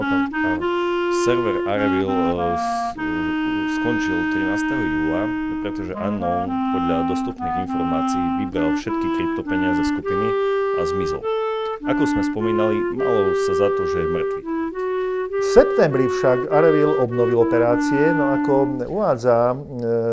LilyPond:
\new Staff \with { instrumentName = "clarinet" } { \time 4/4 \tempo 4 = 102 cis'8 dis'8 f'2 cis'8 c'8 | ais4 dis'2.~ | dis'2 gis8 ais8 c'4~ | c'8 b8 c'4. d'8 e'4 |
d'4 g'2 a'4 | d'4 f'4 g'2~ | g'8 e'8 fis'4 g'4 fis'4 | g'4 fis'8 e'8 d'2 | }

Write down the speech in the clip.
o tom. Áno. Server Arevil uh, skončil 13. júla, pretože Unknown podľa dostupných informácií vybral všetky kryptopeniaze skupiny a zmizol. Ako sme spomínali, malo sa za to, že je mŕtvý. V septembri však Arevil obnovil operácie, no ako uvádza e,